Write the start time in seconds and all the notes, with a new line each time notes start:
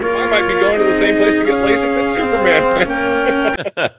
0.00 A#3 F4 A#4 C#5
0.71 C4 D#4 G#4 D#5
1.43 C#4 F5
2.14 C4
2.83 A#3 C#4 A#4 G5